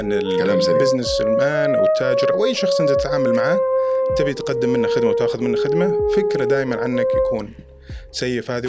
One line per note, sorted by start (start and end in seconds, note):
0.00 0.25 G#4
0.25 0.47 A#4
0.47 0.98 C5
1.01 1.51 C#5
1.51 2.02 D#5
2.02 2.41 C#5
2.41 2.53 C5
2.55 3.06 C#5
3.06 4.34 C5
4.34 5.37 A#4
5.37 6.65 G#4
6.66 6.91 A#4
6.91 7.42 C5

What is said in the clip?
المية. ال- كلام سليم. البزنس المان أو التاجر أو أي شخص أنت تتعامل معه تبي تقدم منه خدمة وتاخذ منه خدمة فكرة دائما عنك يكون سيء فهذه